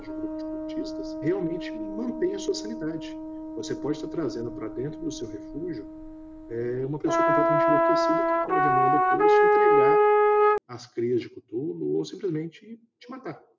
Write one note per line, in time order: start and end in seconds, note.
0.00 7.06 D#4
7.07 8.48 E4
8.49 9.19 F#4
9.19 10.58 G#4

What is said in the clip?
de um grupo de cultistas, realmente mantém a sua sanidade. Você pode estar trazendo para dentro do seu refúgio é, uma pessoa completamente enlouquecida que pode amanhã ou depois te entregar as crias de Cthulhu ou simplesmente te matar